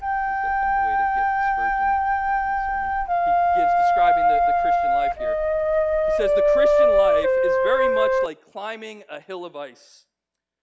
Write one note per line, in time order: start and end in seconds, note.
0.00 3.07 G5
3.07 5.13 F5
5.16 6.19 D#5
6.19 7.23 D5
7.23 8.26 C5